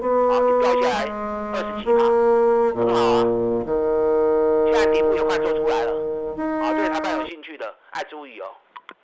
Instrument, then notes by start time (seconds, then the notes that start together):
bassoon
0.00 B3
0.92 G#3
1.85 A#3
2.74 A#2
3.65 D#3
6.36 D#4